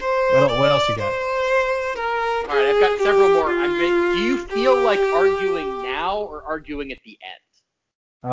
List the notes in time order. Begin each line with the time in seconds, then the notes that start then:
0.00 C5
0.48 D5
0.98 C5
1.95 A#4
2.50 G#4
2.99 G4
3.46 F4
4.49 G4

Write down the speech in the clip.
What what else you got? All right, I've got several more. I'm. Do you feel like arguing now or arguing at the end?